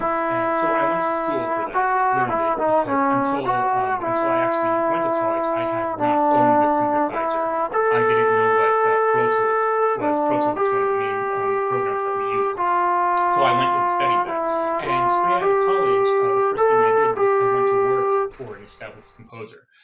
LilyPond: \new Staff \with { instrumentName = "trombone" } { \time 4/4 \tempo 4 = 105 e'2. fis'4 | e'8 dis'8 cis'4 fis'4 e'4~ | e'2~ e'8 d'4.~ | d'8 e'4 a'2~ a'8~ |
a'4. d'4 g'4.~ | g'2 f'2~ | f'4 e'4 f'4 g'4~ | g'4 a'4 g'2 | }